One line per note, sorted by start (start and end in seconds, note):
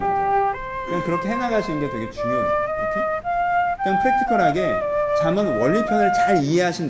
0.00 0.53 G4
0.53 2.14 C5
2.16 2.66 D5
2.66 3.20 D#5
3.23 3.76 F5
3.77 4.27 G5
4.27 4.53 F5
4.54 4.80 D#5
4.80 5.34 D5
5.37 5.87 D#5
5.87 6.41 F5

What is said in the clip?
맞아요. 그냥 그렇게 해나가시는 게 되게 중요해요. 오케이? 그냥 프랙티컬하게 잠언 원리편을 잘 이해하신